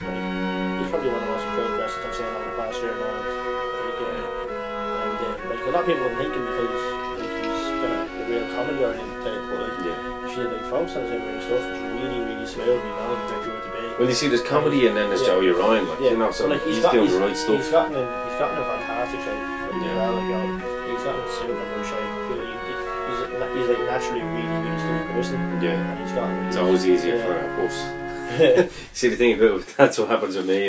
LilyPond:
<<
  \new Staff \with { instrumentName = "oboe" } { \time 4/4 \tempo 4 = 67 fis''4 e''2 dis''4~ | dis''4 e''4 cis''4 dis''4 | e''4 fis''4 dis''4. e''8 | fis''2 e''2 |
dis''2 cis''4 fis''4 | gis''2 ais''4 dis''4 | e''4 fis''8 e''8 dis''4 cis''4~ | cis''8 b'8 a'4 gis'2 | }
  \new Staff \with { instrumentName = "flute" } { \time 4/4 ais'4 b'4 cis''4 b'4~ | b'2 cis''4. b'8 | ais'8 gis'8 fis'2.~ | fis'2 b'4 cis''4 |
b'2 cis''8 b'8 ais'4 | dis''4 cis''2 b'4~ | b'4 cis''4 b'8 a'8 gis'4~ | gis'4. fis'8 f'2 | }
  \new Staff \with { instrumentName = "cello" } { \time 4/4 cis'4 gis'4 fis'2~ | fis'4 gis'4 fis'2 | e'4 cis'4 b2 | cis'2 gis'4 fis'4~ |
fis'1~ | fis'4 f'4 fis'2 | gis'4 fis'2 e'8 dis'8 | cis'1 | }
  \new Staff \with { instrumentName = "cello" } { \time 4/4 fis4 gis4 ais4 b4 | ais4 gis4 ais4 b4 | cis'4 ais4 b2 | ais2 gis4 ais4 |
b2 ais4 dis'4 | b4 cis'4 fis4 b8 ais8 | gis4 ais4 b4 e4 | f4 fis4 cis2 | }
>>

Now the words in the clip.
Like he's probably one of the most improved wrestlers I've seen over the past year in Ireland. Like uh, and um, like a lot of people wouldn't think it because like he's kind of the real comedy oriented, but like Yeah. if you like focus on his in ring stuff, it's really really smooth and he knows exactly where to be. Well, you see, there's comedy and then there's Yeah. Joey Ryan. Like Yeah, you know, so like, he's, he's got- doing he's- the right stuff. He's gotten in. He's gotten in fantastic shape. Like Yeah. well, like, out, like he's gotten in super good shape because he, he's na- he's like naturally a really really skinny person, Yeah, and he's gotten. Like, it's always easier yeah. for us. See, the thing about that's what happens with me.